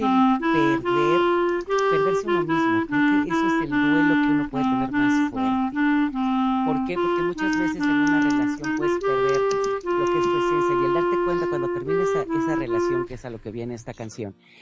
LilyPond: \new Staff \with { instrumentName = "clarinet" } { \time 4/4 \tempo 4 = 147 c'4 e'4 f'2 | g'4. f'8 e'4 d'4 | e'4 d'2 c'4 | d'4 c'4 d'4 c'4~ |
c'4 f'4 dis'4 d'4~ | d'4 dis'8 f'8 g'2 | f'1~ | f'4 g'4 e'4 f'4 | }